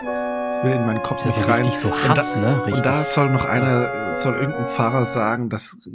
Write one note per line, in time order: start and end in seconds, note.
0.00 0.90 B3
0.00 0.93 F#4
0.00 0.89 D5
0.00 1.82 G#5
0.89 1.35 C#4
0.89 1.82 F4
0.89 1.79 C#5
1.35 2.69 D4
1.81 2.72 F#4
1.81 2.25 A4
1.81 2.70 F#5
2.26 2.69 B4
2.69 4.05 C#4
2.69 4.51 G#4
2.69 5.37 C#5
2.69 4.48 F5
4.08 4.51 B3
4.48 5.39 A#3
4.48 5.39 C#4
4.48 5.37 F#5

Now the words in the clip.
das, das will in meinen Kopf Ist ja so nicht rein. richtig so Und da- Hass, ne? Richtig. Und da soll noch einer, soll irgendein Pfarrer sagen, dass